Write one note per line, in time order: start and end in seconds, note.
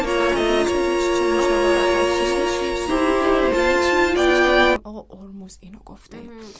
0.00 0.32 A#3
0.00 2.88 F4
0.00 0.35 C#5
0.07 3.52 A#5
0.34 0.66 A3
0.34 0.66 D#5
0.66 2.89 A#3
0.66 2.87 C#5
2.88 3.52 E4
2.88 3.52 G4
2.88 4.14 C5
3.52 4.76 F4
3.52 4.16 F4
3.52 4.15 A5
4.14 4.76 B3
4.14 4.76 D5
4.14 4.76 G5